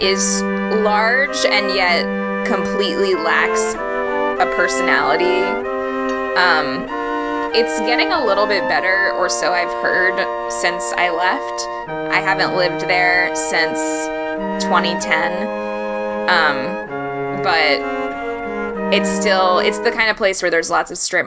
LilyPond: <<
  \new Staff \with { instrumentName = "trumpet" } { \time 4/4 \tempo 4 = 96 d''2 dis''4 d''4~ | d''4 c''4 d''4 e''4 | f''4 dis''2 ais''4 | g''4 a''4 ais''2~ |
ais''2. g''4~ | g''2. ais''4 | gis''2. f''4~ | f''2 dis''8. cis''16 b'4 | }
  \new Staff \with { instrumentName = "horn" } { \time 4/4 b'2 c''4 b'4~ | b'4 a'4 g'2~ | g'2. ais'4~ | ais'4 c''4 d''2~ |
d''2. ais'4~ | ais'1 | c''2. gis'4~ | gis'4 ais'2 gis'4 | }
  \new Staff \with { instrumentName = "trombone" } { \time 4/4 g'1~ | g'4 e'8 f'8 e'8 d'8 c'4 | d'4 c'2 f'4 | dis'2 f'2~ |
f'2. dis'4~ | dis'1~ | dis'2. cis'4~ | cis'2 dis'2 | }
  \new Staff \with { instrumentName = "cello" } { \time 4/4 g2 c'4 g4~ | g4 a4 b4 c'4 | b4 c'2 d'4 | dis'4 c'4 ais2~ |
ais2. dis4~ | dis4 dis'2 g4 | gis2. cis4 | cis'8 c'8 ais8 gis8 g4 gis4 | }
>>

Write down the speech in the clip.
is large and yet completely lacks a personality. Um, it's getting a little bit better, or so I've heard, since I left. I haven't lived there since 2010. Um, but it's still, it's the kind of place where there's lots of strip